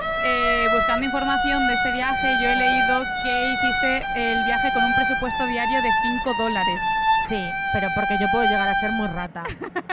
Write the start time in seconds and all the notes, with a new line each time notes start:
0.00 E5
1.02 F#5
2.01 G5
3.00 F#5
4.01 G5
5.25 A5
6.26 A#5
6.76 A5
7.28 G5